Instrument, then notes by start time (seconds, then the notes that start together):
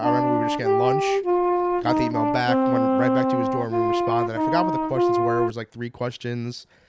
saxophone
0.00 D4
0.61 G4
1.21 F4
1.82 D#4
2.11 D4
2.44 C4
3.67 F4
4.32 D#4
4.91 F4